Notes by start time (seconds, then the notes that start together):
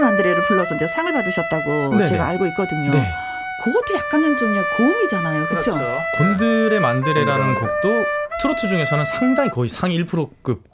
0.00 D5
0.62 E5
1.91 F#5
3.81 D5
5.74 E5
6.37 D5
7.02 C5
7.64 D5
8.30 E5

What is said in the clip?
만드레를 불러서 이제 상을 받으셨다고 네네. 제가 알고 있거든요. 네. 그것도 약간은 좀 그냥 고음이잖아요. 그렇죠? 그렇죠. 곤드레 만드레라는 곤드레 만드레. 곡도 트로트 중에서는 상당히 거의 상위 1%급